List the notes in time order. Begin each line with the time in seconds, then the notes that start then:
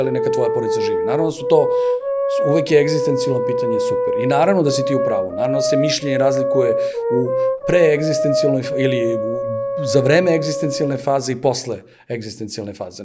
0.00 A4
1.37 B4
2.00 C#5
2.67 B4
4.62 C#5
5.29 D#5
5.99 C#5
6.93 A#4
7.24 C5
7.60 C#5
7.94 D#5
8.61 C#5